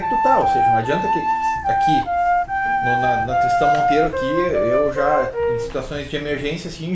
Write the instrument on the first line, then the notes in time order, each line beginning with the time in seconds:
flute
0.00 A5
0.41 G5
0.83 A5
1.62 G5
2.04 F5
2.47 G5
3.27 F5
4.11 C5
4.52 D5
4.94 C5
5.32 A#4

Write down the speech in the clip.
é que tu tá. Ou seja, não adianta que aqui, no- na, na Tristão Monteiro aqui, eu já, em situações de emergência assim,